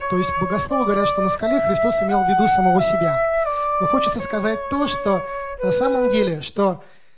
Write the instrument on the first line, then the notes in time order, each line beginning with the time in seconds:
flute
0.00 C#5
0.68 D5
1.40 E5
2.08 F#5
2.78 E5
3.44 D5
4.18 C#5
5.58 B4